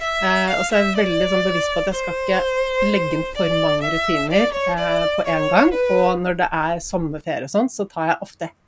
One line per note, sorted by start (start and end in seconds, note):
0.00 0.47 E5
0.47 0.71 F5
0.71 0.95 E5
0.95 1.90 D5
1.91 3.34 C5
3.35 3.81 D5
3.81 4.28 E5
4.30 4.52 D5
4.52 4.76 C#5
4.77 5.24 D5
5.24 5.71 C#5
5.71 6.18 B4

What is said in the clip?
Eh, og så er jeg veldig sånn bevisst på at jeg skal ikke legge inn for mange rutiner eh, på en gang. Og når det er sommerferie og sånn, så tar jeg ofte